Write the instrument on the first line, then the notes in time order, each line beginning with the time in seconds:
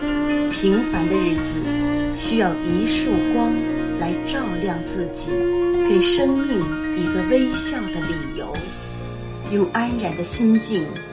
viola
0.00 D4
0.55 D#4
1.63 D4
2.17 D#4
5.26 F4
6.34 D#4